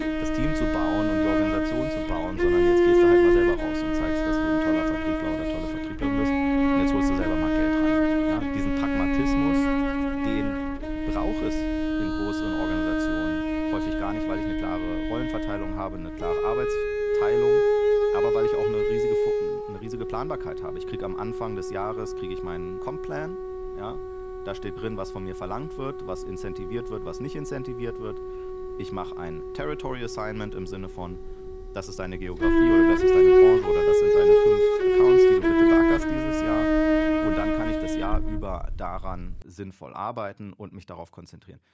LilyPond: \new Staff \with { instrumentName = "viola" } { \time 4/4 \tempo 4 = 50 dis'2 f'4 dis'4~ | dis'4 cis'4 dis'4 cis'4~ | cis'4 dis'2.~ | dis'4. gis'2~ gis'8~ |
gis'8 fis'2.~ fis'8~ | fis'1~ | fis'2. e'8 fis'8 | gis'4 fis'8 e'8 dis'2 | }